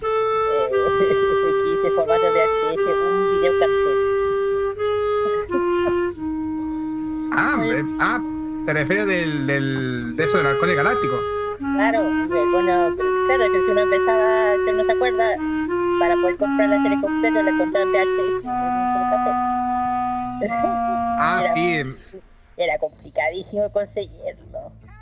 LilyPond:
\new Staff \with { instrumentName = "clarinet" } { \time 4/4 \tempo 4 = 88 a'4 g'2 a'4 | g'2. gis'4 | f'4 dis'2.~ | dis'2. gis'4~ |
gis'4 cis'8 dis'8 f'4 fis'4~ | fis'2~ fis'8 dis'8 f'4 | cis'4 dis'4 fis'4 b4~ | b2 ais2 | }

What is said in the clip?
eh, aquí dice formato VHS, un video cassette. Ah, eh, ah te refieres del, del- de eso del halcón galáctico. Claro, cuando, claro que si uno empezaba, si uno se acuerda, para poder comprar la serie completa la compraba en VHS en un solo cassette. Ah, Mira. sí. Y era complicadísimo conseguirlo,